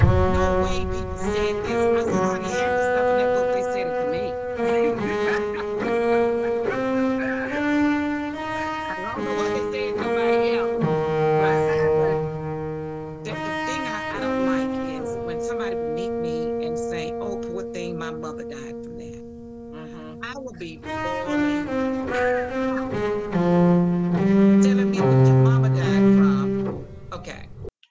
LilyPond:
\new Staff \with { instrumentName = "double bass" } { \time 4/4 \tempo 4 = 72 fis4. gis8 ais8 fis8 b4~ | b4. ais8 gis4 ais4 | c'4 d'4 dis'4 gis4 | ais4 dis2. |
dis'4 c'4 ais2~ | ais1~ | ais4 dis'8 d'8 c'8 b8 c'8 gis8 | f4 g4 c4 g4 | }